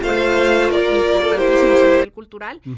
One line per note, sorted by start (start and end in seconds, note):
0.00 0.70 A3
0.00 1.36 F4
0.00 0.70 C5
0.00 0.70 F5
0.70 2.05 A#3
0.70 1.21 A#4
0.70 1.38 D5
1.22 1.36 A4
1.36 2.05 E4
1.36 2.04 G4
1.36 2.05 C5